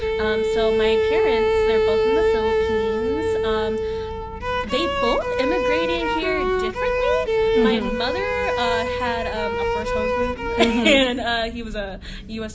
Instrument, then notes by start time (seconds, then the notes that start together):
violin
0.00 A4
4.40 B4
4.68 C#5
5.21 B4
5.98 A#4
6.21 F#4
6.73 B4
7.26 A4
7.80 B4
9.34 A#4
9.84 B4
10.36 A#4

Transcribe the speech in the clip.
Um, so my parents, they're both from the Philippines. Um, they both immigrated here differently. My Mm-hmm. mother uh, had um, a first husband, and uh, he was a U.S.